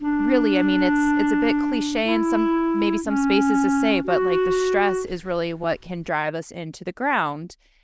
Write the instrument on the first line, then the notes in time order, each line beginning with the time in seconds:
clarinet
0.00 D4
2.03 E4
3.03 C#4
4.04 F#4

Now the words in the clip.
really i mean it's it's a bit cliche in some maybe some spaces to say but like the stress is really what can drive us into the ground.